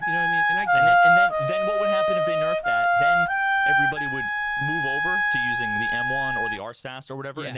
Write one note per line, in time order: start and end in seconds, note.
0.00 0.66 G#5
0.66 1.29 F5
1.29 2.61 D#5
2.62 3.27 F5
3.27 3.93 G5
3.94 6.58 G#5